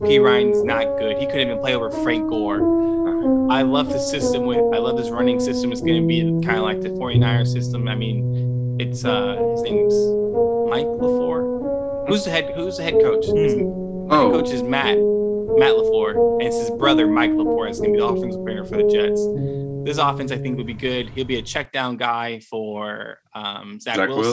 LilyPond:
\new Staff \with { instrumentName = "tuba" } { \time 4/4 \tempo 4 = 93 gis4 cis'2 dis'4 | e'4 c'4 cis'8 b8 ais4 | b4 e4 fis4 b,4~ | b,2 b8 ais8 gis4 |
ais4 b4 cis'2 | a8 gis8 fis4 b4 gis4 | a4 ais4 dis'4 ais8 gis8 | fis4 gis4 cis2 | }